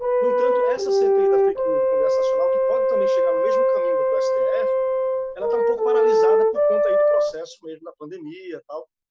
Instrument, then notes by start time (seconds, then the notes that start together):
horn
0.00 B4
0.77 G4
1.55 C5
5.40 A#4
5.78 A4
6.55 D5